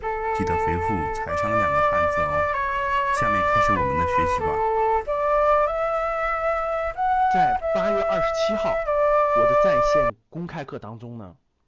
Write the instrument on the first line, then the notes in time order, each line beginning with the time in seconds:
flute
0.01 A4
1.27 D5
2.53 C#5
3.16 D5
3.76 B4
4.39 A4
5.06 D5
5.67 E5
6.95 F#5
7.60 E5
8.86 D5